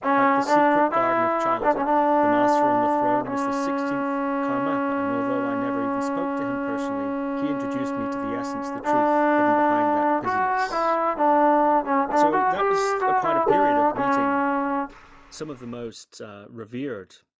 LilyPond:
\new Staff \with { instrumentName = "trombone" } { \time 4/4 \tempo 4 = 129 cis'4 d'4 e'4. d'16 cis'16 | d'2. cis'4~ | cis'1~ | cis'1~ |
cis'2. d'4~ | d'2 fis'4 e'4 | d'4. cis'8 d'8 fis'8 g'4 | fis'8 e'8 d'4 cis'2 | }